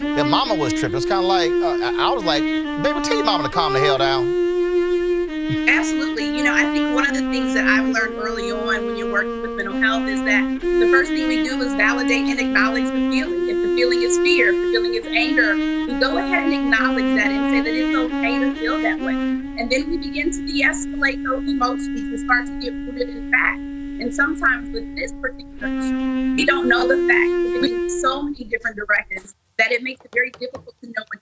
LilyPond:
\new Staff \with { instrumentName = "viola" } { \time 4/4 \tempo 4 = 68 d'8 dis'8 f'4. dis'8 d'4 | g'8 f'4. dis'4 d'4 | c'4 ais2 c'4 | f'8 dis'8 cis'4 c'4 f'4~ |
f'4 dis'4 cis'4 c'8 cis'8 | dis'8 cis'8 dis'8 c'8 cis'2~ | cis'1~ | cis'4 c'4 f'2 | }